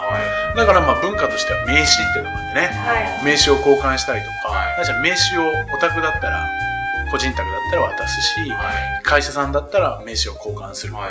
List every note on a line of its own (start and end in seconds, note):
0.00 0.54 D#5
0.54 1.11 D5
1.11 1.66 D#5
1.66 2.22 F5
2.24 4.50 G5
4.52 5.08 F5
5.09 5.66 G5
5.67 6.20 G#5
6.20 7.05 G5
7.05 7.33 G#5
7.34 7.90 A#5
7.90 8.46 G#5
8.48 9.04 G5